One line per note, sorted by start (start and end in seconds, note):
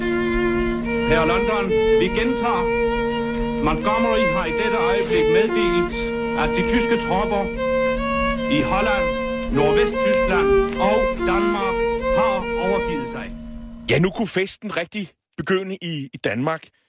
0.00 0.82 F4
0.84 1.67 A#4
1.68 2.06 A4
2.06 3.81 A#4
3.81 4.43 C5
4.44 5.06 A#4
5.08 5.48 A4
5.48 5.89 F4
5.91 7.56 A#4
7.56 7.97 C5
7.97 8.36 C#5
8.36 9.50 C5
9.53 9.93 G#4
9.93 10.31 C5
10.31 10.72 G4
10.75 11.16 C5
11.19 11.59 F4
11.59 12.00 A#4
12.00 12.39 C5
12.39 13.22 A#4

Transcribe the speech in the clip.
Her London, vi gentager. Montgomery har i dette øjeblik meddelt, at de tyske tropper i Holland, Nordvesttyskland og Danmark har overgivet sig. Ja, nu kunne festen rigtig begynde i, i Danmark.